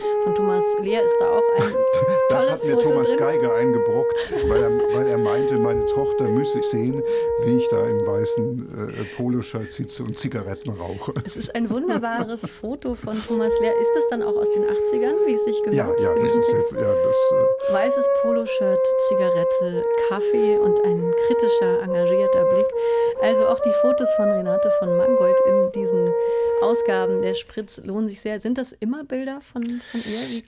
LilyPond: \new Staff \with { instrumentName = "horn" } { \time 4/4 \tempo 4 = 70 gis'4 ais'4 c''4 ais'4~ | ais'4 gis'2. | ais'2 gis'2~ | gis'2.~ gis'8 ais'8~ |
ais'8 gis'2 ais'4 c''8~ | c''8 cis''4 c''4. ais'8 gis'8~ | gis'8 ais'4 c''4 ais'8 c''8 d''8 | dis''8 d''8 c''4 ais'2 | }